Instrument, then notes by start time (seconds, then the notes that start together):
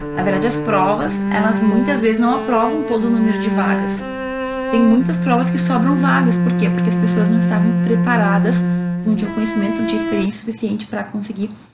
cello
0.00 D3
1.02 G3
2.01 A3
2.99 G3
3.99 C4
4.98 F3
9.25 E4